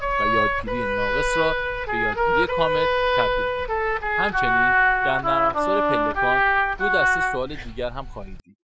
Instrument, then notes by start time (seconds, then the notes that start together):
oboe
0.00 C#5
0.67 B4
1.87 G#4
2.15 A#4
2.47 B4
3.68 A4
4.01 G#4
4.32 F#4
5.22 E4
5.53 D4
6.14 G4
6.79 F#4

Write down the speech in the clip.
و یادگیری ناقص را به یادگیری کامل تبدیل کنید. همچنین در نرم افزار پلکان دو دسته سوال دیگر هم خواهید دید.